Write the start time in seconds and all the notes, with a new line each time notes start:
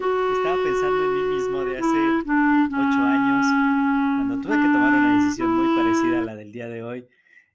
0.00 F#4
1.77 E4
2.24 D4
2.68 C#4
4.46 D4
5.36 E4